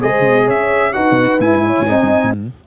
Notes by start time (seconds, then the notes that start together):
0.00 G#3 G#4 C5 D#5
0.44 C#4 C#5 E5
0.92 D#4 F#4 B4 F#5
1.39 E4 G#5
1.66 C#5
1.87 C4 D#4 D#5